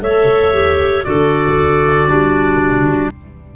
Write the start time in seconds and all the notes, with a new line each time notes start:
0.00 A3 A4 C#5 E5
0.53 G4
1.03 D3 F#4 A4 D5
2.08 G3 D4